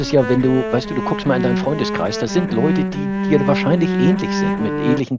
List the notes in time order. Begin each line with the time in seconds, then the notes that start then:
0.00 C#4
0.19 B3
0.41 A3
0.83 G#3
1.25 F#3
1.65 G#3
2.08 A3
2.27 G3
2.50 F#3
2.94 G3
3.76 F#3
4.17 G3
4.58 D3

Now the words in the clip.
ist ja, wenn du, weißt du, du guckst mal in deinen Freundeskreis, das sind Leute, die dir wahrscheinlich ähnlich sind, mit ähnlichen